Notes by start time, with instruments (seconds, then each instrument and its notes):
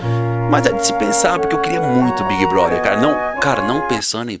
0.00 tuba A#2, trombone C#4, flute F4 A#4
0.68 tuba A#3, flute A#4 F5
1.34 tuba A3, flute C#5 F#5
1.72 flute B4
2.00 tuba F#3, trombone F#4, flute C#5 A#5
2.37 flute A#4
2.67 tuba B3, flute D#5 G#5
3.33 tuba C#4, trombone F4, flute C#5
3.70 flute G#4